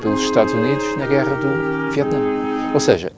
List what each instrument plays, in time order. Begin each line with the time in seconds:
0.00 tuba C4, clarinet D#4, violin G#4, trumpet C5
0.50 tuba C#4
0.97 tuba D#4, violin G4, trumpet A#4
1.47 tuba D#3, clarinet C#4
1.97 tuba G#3, clarinet C4, violin D#4, trumpet G#4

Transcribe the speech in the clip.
pelos Estados Unidos na guerra do Vietnã. Ou seja,